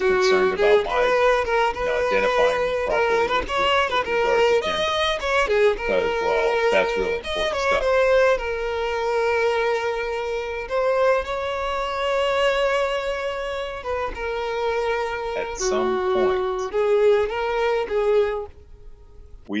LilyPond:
\new Staff \with { instrumentName = "violin" } { \time 4/4 \tempo 4 = 104 fis'4 gis'8 b'4 ais'8 b'4~ | b'4 ais'8. b'16 cis''8. b'16 ais'4 | dis''4 cis''8 gis'8 ais'2~ | ais'8 dis''8 cis''8 c''4 ais'4.~ |
ais'2~ ais'8 c''4 cis''8~ | cis''1 | b'8 ais'2~ ais'8 fis'4~ | fis'4 gis'4 ais'4 gis'4 | }